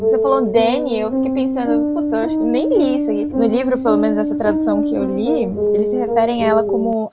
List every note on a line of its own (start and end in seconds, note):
0.00 0.55 A3
0.55 1.10 B3
1.10 1.65 C4
1.65 2.21 D4
2.21 2.74 D#4
2.74 3.30 D4
3.33 3.84 C4
3.84 4.40 D4
4.44 4.69 D#4
4.69 4.97 D4
4.98 5.24 C4
5.24 5.52 A#3
5.56 6.07 G#3
6.07 6.35 A#3
6.39 6.66 G#3
6.66 6.93 G3